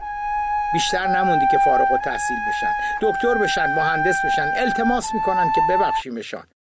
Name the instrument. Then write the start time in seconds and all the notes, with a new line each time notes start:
flute
0.00 G#5
1.03 G5
1.99 G#5
3.01 G5
5.01 A5